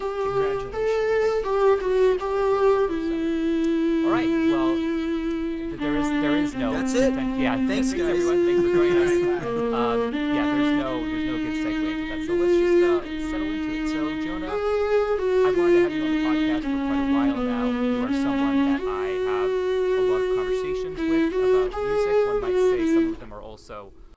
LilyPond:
\new Staff \with { instrumentName = "viola" } { \time 4/4 \tempo 4 = 83 g'4 a'4 g'8 fis'8 g'4 | e'1 | d'4 c'2 f'4~ | f'4 ais4 d'4 dis'4~ |
dis'4 f'4 dis'2 | gis'4 fis'8 f'8 dis'4 cis'4 | b4 cis'4 fis'2~ | fis'4 e'8 fis'8 gis'4 fis'8 e'8 | }